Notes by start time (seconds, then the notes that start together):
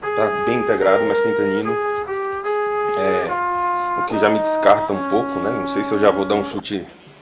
0.02 G#4
0.80 A#4
1.64 G#4
2.07 G4
2.44 G#4
3.28 F4
4.11 D#4
4.91 C#4